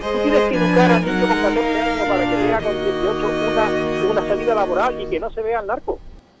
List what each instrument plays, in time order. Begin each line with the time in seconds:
0.00 cello G#3, viola G#4, violin C5 D#5
0.51 cello F3, viola D4, violin B4 G#5
1.01 cello F#3, viola D#4, violin A#4 F#5
1.30 cello G#3
1.56 cello A#3, violin F5
2.05 cello A#2, viola D4
2.33 violin G#4
2.57 cello D#3, viola A#3, violin F#4 D#5